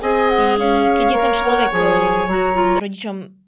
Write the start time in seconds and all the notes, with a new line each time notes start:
0.00 C4 G#4 D#5 G#5
0.28 F#5
0.57 C#4 C#5 F5
1.12 A#3 A#4
1.42 F#5
1.71 F3 G#4 G#5
2.27 F#3 F#4 A#5
2.53 F4